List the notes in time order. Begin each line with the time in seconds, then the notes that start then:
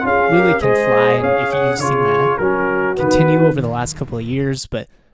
0.00 C#4 F4 G#4
0.06 F5
0.30 G4 A#4
0.60 G#3 G#4 C5 D#5
1.20 C#4 C#5 F5
1.52 F#5
1.78 C#3 F4 G#4 C#5
2.37 F#3 C#4 F#4 A#4
2.95 D#3 B3 B4